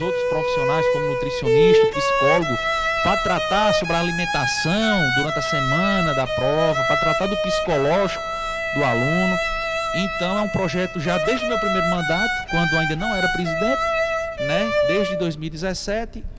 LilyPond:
\new Staff \with { instrumentName = "violin" } { \time 4/4 \tempo 4 = 125 b'2. a'4 | cis''4 e''2 dis''4 | gis''2 fis''4 e''4~ | e''4 dis''4 e''4 dis''4 |
e''1~ | e''2. dis''8 e''16 dis''16 | e''4 fis''4 g''4 fis''4 | e''2 d''2 | }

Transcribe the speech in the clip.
outros profissionais como nutricionista, psicólogo, para tratar sobre a alimentação durante a semana da prova, para tratar do psicológico do aluno. Então é um projeto já desde o meu primeiro mandato, quando ainda não era presidente, né, desde 2017,